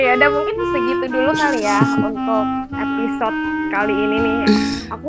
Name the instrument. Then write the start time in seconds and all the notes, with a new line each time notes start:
clarinet
0.01 G#4
0.55 F4
1.08 D#4
1.61 C#4
2.12 C4
2.69 C#4
3.24 D#4
3.75 C#4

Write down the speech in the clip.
ya, udah mungkin segitu dulu kali ya untuk episode kali ini nih. Aku